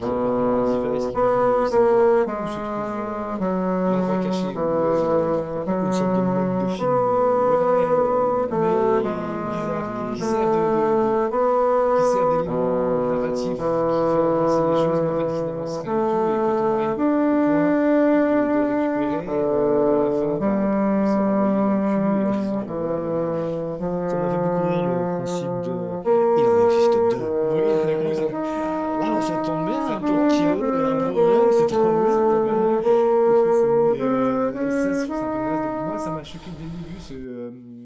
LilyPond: \new Staff \with { instrumentName = "bassoon" } { \time 4/4 \tempo 4 = 53 b,4 b8 ais8 gis4 fis4 | e4 fis4 b4. a8 | gis4 a4 b4 b,4 | e2 a4 d'4~ |
d'4 d4 g2 | e4 f2 ais4 | dis4 dis'4. d'8 c'8 ais8 | a4 ais4 c'8 cis'8 dis'4 | }